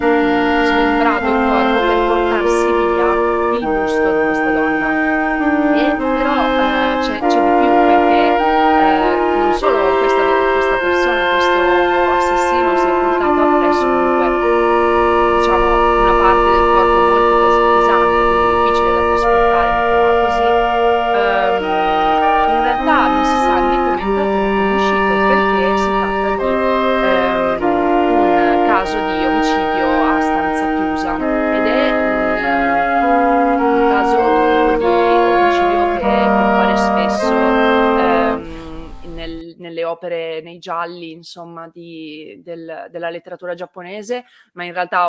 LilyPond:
<<
  \new Staff \with { instrumentName = "flute" } { \time 4/4 \tempo 4 = 50 f''2 d''4 g''4~ | g''4 gis''4 f''4 g''8 gis''8 | ais''4 a''2. | ais''1 |
f''2 g''4 gis''4 | ais''2 dis''4 f''4 | g''2 dis''4 f''4 | fis''4 f''4 dis''2 | }
  \new Staff \with { instrumentName = "oboe" } { \time 4/4 ais'4 c''4 ais'2~ | ais'4 c''4 ais'2 | c''2. d''4~ | d''1~ |
d''2 dis''8 d''16 dis''4~ dis''16 | d''2 c''4 ais'4~ | ais'2 gis'2 | ais'8 c''8 cis''4 ais'4 c''4 | }
  \new Staff \with { instrumentName = "clarinet" } { \time 4/4 d'4 c'8 f'4. dis'4~ | dis'2 f'4 dis'8 f'8 | g'4 f'2.~ | f'1 |
ais'2. dis'8 f'8 | g'2. f'4 | dis'2. cis'4~ | cis'8 dis'8 f'4 ais4 c'4 | }
  \new Staff \with { instrumentName = "bassoon" } { \time 4/4 ais4 a4 ais4 dis4 | dis'8 d'8 c'4 d'4 dis'4 | e'4 f'4. e'8 d'8 c'8 | ais1~ |
ais2 dis'4 c'4 | g2 c'4 d'4 | dis'2 c'4 cis'8 b8 | ais4. gis8 g4 a4 | }
>>